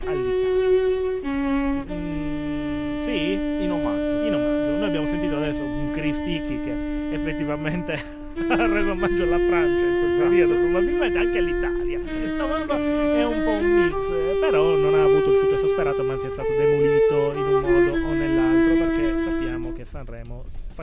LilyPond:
\new Staff \with { instrumentName = "viola" } { \time 4/4 \tempo 4 = 97 fis'2 cis'4 d'4~ | d'1~ | d'1~ | d'4. e'4 f'4.~ |
f'2.~ f'8 dis'8~ | dis'8 d'4 dis'8 f'8 g'4.~ | g'2~ g'8 a'4. | g'8 f'8 e'2. | }